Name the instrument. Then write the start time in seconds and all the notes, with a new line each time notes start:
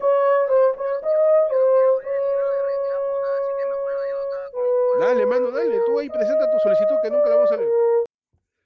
horn
0.00 C#5
0.48 C5
0.76 C#5
1.02 D#5
1.50 C5
2.03 C#5
4.53 B4
5.53 A#4
6.09 D#5
7.10 D5
7.57 A#4